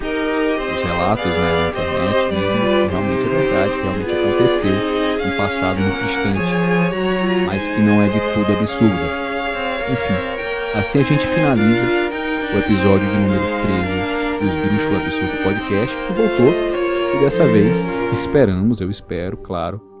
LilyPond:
<<
  \new Staff \with { instrumentName = "violin" } { \time 4/4 \tempo 4 = 104 dis''2 f''4 dis''4 | d''4 c''2 d''4 | dis''4 f''4 fis''4 gis''4 | ais''4 gis''4 dis''4 f''4~ |
f''2 g''4 gis''4 | f''4 g''2 f''4~ | f''4 g''2. | f''8 dis''8 cis''4 c''8 ais'4. | }
  \new Staff \with { instrumentName = "violin" } { \time 4/4 ais'4 c''4 d''4 c''4 | b'4 g'4.~ g'16 gis'4~ gis'16~ | gis'2 ais'4 cis''4~ | cis''4 c''2 cis''4~ |
cis''2. c''4 | ais'2 c''2 | ais'2. c''4~ | c''4. ais'8 a'4 f'4 | }
  \new Staff \with { instrumentName = "viola" } { \time 4/4 g'2 gis'4 g'4~ | g'8 f'8 dis'2 f'4 | dis'4 cis'2 gis'4 | fis'8 f'8 dis'4 gis'2~ |
gis'4 ais'2 dis'4 | f'4 dis'2. | d'4 dis'2. | f'2 dis'8 cis'4. | }
  \new Staff \with { instrumentName = "cello" } { \time 4/4 dis'4 c'4 b4 c'4 | g4 c4 c'4 b4 | c'4 cis'4 ais4 f4 | fis4 gis2 cis'4~ |
cis'8 c'8 ais8 c'8 ais4 c'4 | d'4 dis'8 d'8 c'8 ais8 gis4 | ais4 dis4 dis'8 d'8 c'8 ais8 | a4 ais4 f4 ais,4 | }
>>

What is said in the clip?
Os relatos né, na internet dizem que realmente é verdade, que realmente aconteceu num passado muito distante, mas que não é de tudo absurda. Enfim, assim a gente finaliza o episódio de número 13 do Esdrúxulo Absurdo Podcast, que voltou e dessa vez esperamos, eu espero, claro,